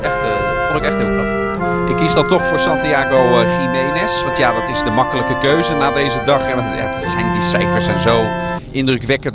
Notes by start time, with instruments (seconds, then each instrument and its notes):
0.00 double bass G#3, trombone F4, clarinet C5, trumpet F5
0.79 double bass G3, trombone G4, clarinet A#4, trumpet E5
1.56 double bass F3, trombone F4, clarinet G#4, trumpet F5
2.37 double bass C4, clarinet C5, trumpet G5
2.75 trombone E4
3.15 double bass F3, trombone F4, trumpet A5
3.90 double bass F4
4.32 double bass E4
4.70 double bass D4, clarinet D5
5.08 double bass C4
5.47 double bass A#3, trumpet G5
6.25 double bass C4, trombone E4, clarinet C5
7.02 double bass F3, trombone F4, trumpet A5
7.82 trombone E4